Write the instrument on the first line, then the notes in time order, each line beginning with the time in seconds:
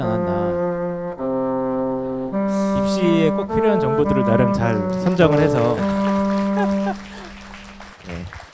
bassoon
0.00 F3
1.16 C3
2.31 G3
3.47 A3
4.02 G3
4.59 F#3
5.18 D3
5.77 G3